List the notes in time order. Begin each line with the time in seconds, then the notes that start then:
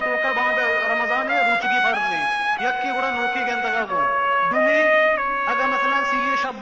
0.00 D#5
1.28 F5
1.61 F#5
1.93 G#5
2.57 F#5
3.89 C#5
4.53 D#5
5.17 C#5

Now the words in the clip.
تو کر باند رمضان روچگی فرض ہے۔ یکی گڑا نوکی گندگا گو دومی اگر مثلا سی شب